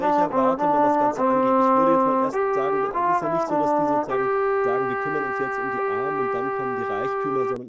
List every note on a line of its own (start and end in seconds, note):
0.00 0.29 D4
0.31 0.57 C4
0.57 1.15 D4
1.17 2.32 C4
2.32 2.90 G4
2.93 3.22 F4
3.22 3.48 E4
3.48 4.06 D4
4.10 7.56 G4